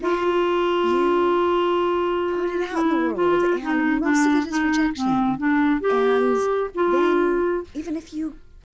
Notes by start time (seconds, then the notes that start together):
0.00 F4
2.70 E4
3.14 F4
3.61 D#4
4.01 D4
4.48 D#4
4.94 C4
5.37 D4
5.80 G4
6.74 F4